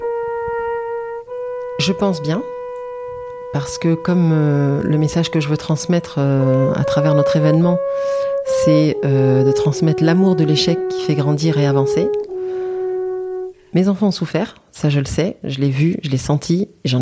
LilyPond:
\new Staff \with { instrumentName = "horn" } { \time 4/4 \tempo 4 = 142 ais'2. b'4~ | b'1~ | b'1~ | b'2. c''4 |
cis''4. c''8 cis''2 | c''4 gis'2 fis'4~ | fis'2. gis'4~ | gis'4 fis'2. | }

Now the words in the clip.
Je pense bien, parce que comme le message que je veux transmettre à travers notre événement, c'est de transmettre l'amour de l'échec qui fait grandir et avancer. Mes enfants ont souffert, ça je le sais, je l'ai vu, je l'ai senti, j'en